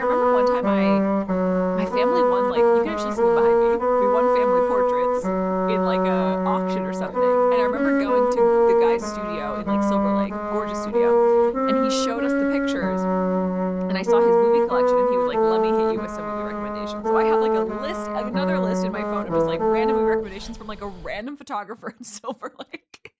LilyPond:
\new Staff \with { instrumentName = "bassoon" } { \time 4/4 \tempo 4 = 95 b4 g4 fis4 b4 | ais8 gis8 ais4 b2~ | b16 fis2. b8.~ | b16 cis'8 b8 ais4 gis4 g8.~ |
g16 gis4 ais4 c'4 cis'8.~ | cis'16 fis2 ais4 b8.~ | b16 a4 gis4.~ gis16 a4 | gis4 fis4 gis8 e8 a4 | }